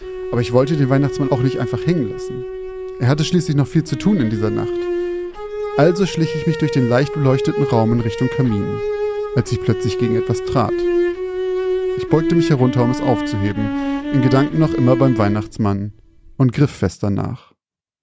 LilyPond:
\new Staff \with { instrumentName = "viola" } { \time 4/4 \tempo 4 = 124 fis'1~ | fis'1 | dis'4 f'2 gis'4~ | gis'8 ais'2 gis'4.~ |
gis'8 ais'4 gis'2 fis'8~ | fis'2 f'4 fis'4~ | fis'4 e'4 d'2 | cis'4 d'4 e'2 | }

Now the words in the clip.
aber ich wollte den Weihnachtsmann auch nicht einfach hängen lassen. Er hatte schließlich noch viel zu tun in dieser Nacht. Also schlich ich mich durch den leicht beleuchteten Raum in Richtung Kamin, als ich plötzlich gegen etwas trat. Ich beugte mich herunter, um es aufzuheben, in Gedanken noch immer beim Weihnachtsmann, und griff fest danach.